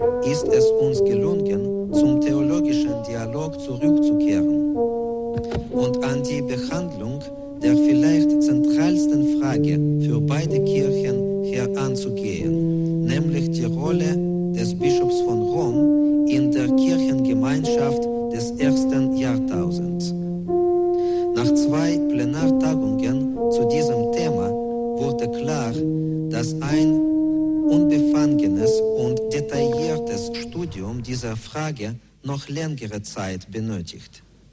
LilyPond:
\new Staff \with { instrumentName = "tuba" } { \time 4/4 \tempo 4 = 63 b8 a8 g4 d'4 cis'4 | d'4 ais4 b4 cis'4 | d'2 d4 g4~ | g4 e4. f4 f'8~ |
f'8 d'4 c'4 ais4 c'8~ | c'8 f4 f'4 d'4 c'8~ | c'8 ais2~ ais8 dis4 | dis'4 d'4 a4 ais4 | }